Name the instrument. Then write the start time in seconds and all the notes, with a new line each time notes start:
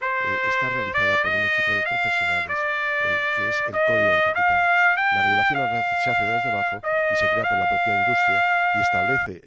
trumpet
0.01 C5
0.93 D5
1.24 D#5
1.85 F5
2.48 D5
3.72 D#5
4.35 F5
4.97 G5
5.54 F5
6.83 D#5
7.43 F5